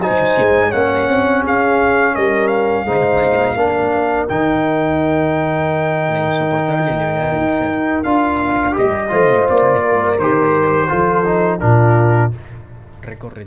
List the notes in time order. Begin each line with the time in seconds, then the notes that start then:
0.00 F#3 D#4 C5 G#5
0.37 G#3
0.67 C#4 C#5 F#5
0.74 A#3
1.08 C4
1.42 C#4 G#4 F5
2.14 G3 A#4 D#5
2.47 F5
2.84 G#3 D#4 C5
3.55 A#3 D4 A#4
4.28 D#3 D#4 G5
7.31 D#4
8.03 D4 F4 F5
8.71 G3 G4 D#5
9.08 A3 F4 C5
9.49 A#3 D5
9.80 A#4
10.18 D#3 G4 C5
10.88 F3 F4 A4
11.24 D#4
11.59 A#2 D4 F4 A#4